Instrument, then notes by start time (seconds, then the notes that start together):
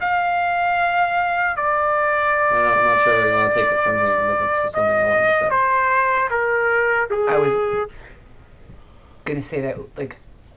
trumpet
0.00 F5
1.56 D5
4.73 D#5
5.50 C5
6.30 A#4
7.10 G#4